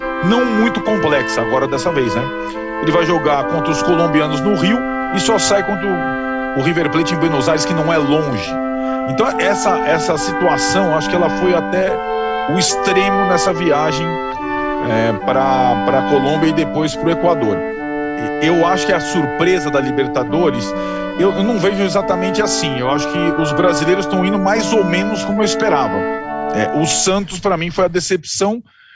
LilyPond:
<<
  \new Staff \with { instrumentName = "flute" } { \time 4/4 \tempo 4 = 71 c''2 b'4 c''4 | d''4 e''2. | d''2 e''4 fis''4 | g''2 fis''4 g''4 |
a''2 g''4. e''8~ | e''4 fis''2. | d''4 e''2 d''4~ | d''4 e''2 fis''4 | }
  \new Staff \with { instrumentName = "oboe" } { \time 4/4 g'4 a'4 b'4 a'4 | g'1~ | g'2. a'4 | g'4 b'4 c''4 d''4 |
e''4 d''8 a'8 b'2 | a'1 | b'2 a'8 g'8 fis'4~ | fis'4 b'4 a'2 | }
  \new Staff \with { instrumentName = "clarinet" } { \time 4/4 e'1 | d'4 c'2. | d'2 c'2 | d'2 a'4 g'4~ |
g'4 fis'4 d'2 | cis'4 d'2.~ | d'2 cis'4 d'4~ | d'2 cis'4 a4 | }
  \new Staff \with { instrumentName = "bassoon" } { \time 4/4 c'4 a4 gis4 a4 | b4 c'4 c4 c'4 | b2 c'4 a4 | b4 g4 a4 b4 |
c'4 d'4 g2 | a4 d2. | g8 fis8 g4 a4 d4~ | d4 g4 a4 d4 | }
>>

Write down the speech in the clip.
não muito complexa agora dessa vez, né? Ele vai jogar contra os colombianos no Rio e só sai contra o River Plate em Buenos Aires, que não é longe. Então, essa, essa situação, acho que ela foi até o extremo nessa viagem é, para a Colômbia e depois para o Equador. Eu acho que a surpresa da Libertadores, eu, eu não vejo exatamente assim. Eu acho que os brasileiros estão indo mais ou menos como eu esperava. É, o Santos, para mim, foi a decepção